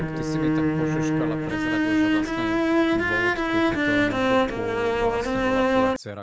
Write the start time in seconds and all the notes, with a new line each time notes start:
0.00 D#3
1.49 D#4
2.26 E4
2.99 F4
3.36 E4
3.74 D4
4.11 C4
4.49 A#3
5.24 C4